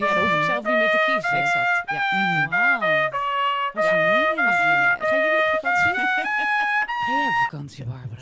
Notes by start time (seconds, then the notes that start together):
0.01 D5
0.64 D#5
1.22 F5
1.87 G5
2.51 F5
2.80 D#5
3.12 C#5
3.76 D#5
4.36 F5
5.00 D#5
5.64 F5
5.93 F#5
6.24 G#5
6.87 A#5